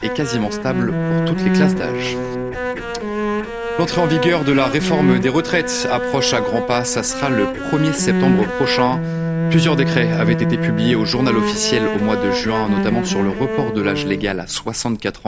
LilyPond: \new Staff \with { instrumentName = "cello" } { \time 4/4 \tempo 4 = 135 b8 ais8 gis8 fis8 e4 fis4 | b,4.~ b,16 b8 ais8 gis4 ais16~ | ais8. b4 cis'4 fis4 b16~ | b1 |
c'4 cis'4 fis4 b4 | e1~ | e4 gis4 a4 b4 | a8 g8 fis8 g8 a4 d4 | }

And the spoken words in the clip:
est quasiment stable pour toutes les classes d'âge. L'entrée en vigueur de la réforme des retraites approche à grands pas. Ça sera le 1er septembre prochain. Plusieurs décrets avaient été publiés au journal officiel au mois de juin, notamment sur le report de l'âge légal à 64